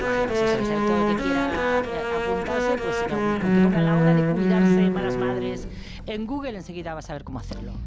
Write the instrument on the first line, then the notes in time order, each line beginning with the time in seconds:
cello
0.00 B3
0.28 A3
0.58 G#3
1.18 C#4
1.55 B3
1.84 A#3
2.47 B3
2.78 A#3
3.09 G#3
3.41 F#3
3.74 E3
4.35 F#3
4.94 B2